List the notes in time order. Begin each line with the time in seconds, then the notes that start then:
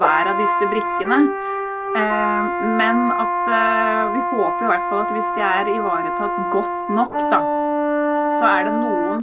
0.03 F4
1.04 G4
2.09 F4
7.12 D4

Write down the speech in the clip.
hver av disse brikkene. Eh, men at eh, vi håper i hvert fall at hvis de er ivaretatt godt nok, da, så er det noen